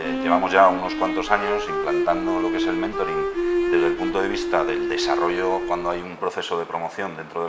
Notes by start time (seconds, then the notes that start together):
0.02 C4
0.41 C#4
0.83 D#4
1.25 G#4
1.67 G4
1.87 F4
2.09 E4
2.91 G4
3.34 F4
3.97 E4
4.14 F4